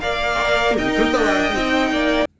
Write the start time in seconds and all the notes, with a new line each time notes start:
0.00 A#3 A#4 D5 F5
0.77 D#4 D#5 G5
1.14 D4
1.52 C4 D#4
1.91 A#3 D5